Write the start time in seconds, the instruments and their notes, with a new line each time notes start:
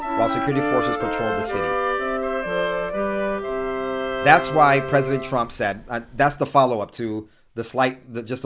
0.00 bassoon C#4, clarinet E4, oboe E5, flute A5
0.28 flute G5
0.50 bassoon D4, clarinet A4, oboe D5, flute F5
0.99 bassoon D#4, oboe C5
1.24 bassoon A3
1.46 bassoon B3, clarinet G4, oboe D5
1.98 bassoon C4, flute E5
2.21 oboe C5
2.41 bassoon F3, clarinet A4, flute D5
2.92 bassoon G3, clarinet G4, oboe B4
3.41 bassoon C3, oboe C5, flute E5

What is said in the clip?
while security forces patrolled the city. That's why President Trump said uh, that's the follow up to the slight, the, just